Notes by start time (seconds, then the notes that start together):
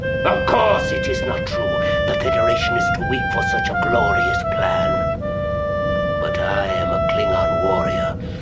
0.01 C5
1.50 D5
2.24 E5
2.60 F5
2.99 G5
3.71 F5
4.42 E5
5.20 D5
6.66 E5